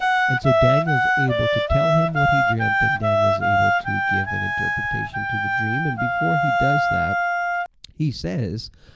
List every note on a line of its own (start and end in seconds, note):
0.00 0.43 F#5
0.43 0.85 E5
0.85 1.28 F#5
1.28 1.68 D5
1.68 2.10 E5
2.14 2.56 F5
2.57 3.00 G5
3.00 3.39 E5
3.39 3.82 F5
3.83 4.25 G5
4.25 5.10 G#5
5.12 5.96 G5
5.96 7.66 F5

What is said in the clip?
And so Daniel's able to tell him what he dreamt, and Daniel's able to give an interpretation to the dream. And before he does that, he says